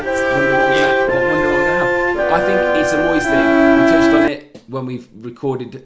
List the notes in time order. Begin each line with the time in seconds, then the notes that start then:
0.00 E4 G4 C5 G5
1.08 F4 A5
2.15 B3 D5 G5
3.23 C#4 E4 E5